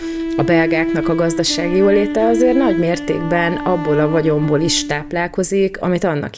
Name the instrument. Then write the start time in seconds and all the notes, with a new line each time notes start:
viola
0.00 E4
1.47 D4
2.19 E4
2.91 D4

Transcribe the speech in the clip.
a belgáknak a gazdasági jóléte azért nagy mértékben abból a vagyomból is táplálkozik, amit annak